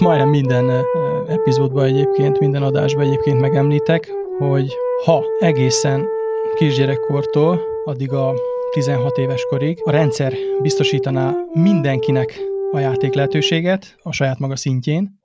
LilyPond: \new Staff \with { instrumentName = "horn" } { \time 4/4 \tempo 4 = 141 a'4 b'2 a'4 | g'2 a'2~ | a'4. g'8 fis'4 b'4 | a'1~ |
a'2. b'4~ | b'2. a'4 | g'2 f'4 e'4 | a'4 g'2. | }